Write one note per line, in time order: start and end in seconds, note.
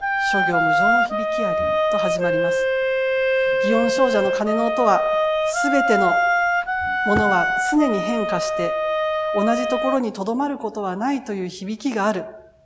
0.00 0.52 G5
0.52 1.07 F5
1.09 2.18 D#5
2.18 4.40 C5
4.44 5.53 D#5
5.53 6.64 F5
6.65 7.76 F#5
7.76 9.97 D#5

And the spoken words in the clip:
諸行無常の響きありと始まります。祇園少女の鐘の音は、すべてのものは常に変化して、同じところに留まることはないという響きがある